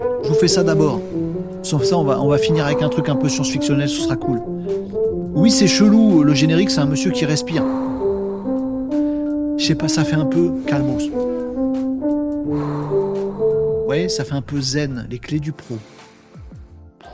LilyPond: \new Staff \with { instrumentName = "tuba" } { \time 4/4 \tempo 4 = 135 b8 a8 g4 fis8 e8 fis4 | g4 a4 b4 c'4 | d'4 e'8 f'8 f8 g8 a8 f8 | c'1 |
b4 c'4 g4 c'4 | d'2 dis'8 d'8 c'4 | d'4 b4 c'4 d'4 | d4 g4 a2 | }